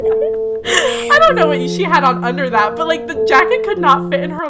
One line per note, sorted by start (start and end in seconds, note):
0.00 0.62 A3
0.64 1.27 A#3
1.27 2.51 F3
2.51 3.13 A#3
3.14 3.74 A3
3.74 4.37 F3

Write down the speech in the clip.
I don't know what she had on under that, but like the jacket could not fit in her